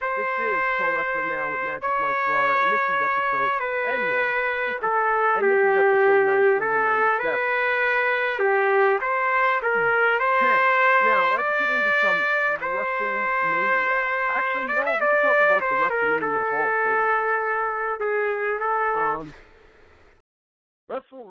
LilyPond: \new Staff \with { instrumentName = "trumpet" } { \time 4/4 \tempo 4 = 100 c''2. cis''4~ | cis''2 b'2 | a'4 g'2 a'4 | b'2 g'4 c''4 |
ais'4 c''2 d''4~ | d''4 c''2.~ | c''8 d''16 e''16 d''4 c''8 ais'8 a'4~ | a'2 gis'4 a'4 | }